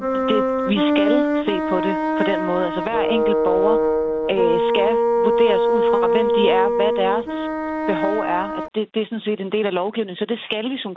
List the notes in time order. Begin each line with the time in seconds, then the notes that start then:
0.00 C4
0.75 D4
1.45 D#4
2.90 D#3
4.34 A#3
7.26 D#4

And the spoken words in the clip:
det, vi skal se på det på den måde. Altså, hver enkelt borger øh, skal vurderes ud fra, hvem de er, hvad deres behov er. At det, det er sådan set en del af lovgivningen, så det skal vi som